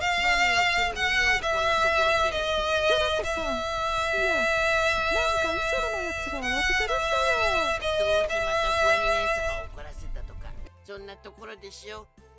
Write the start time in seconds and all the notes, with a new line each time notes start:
0.00 F5
0.95 F#5
1.42 E5
2.31 D#5
3.23 E5
6.41 F#5
6.87 E5
7.81 D#5
8.29 E5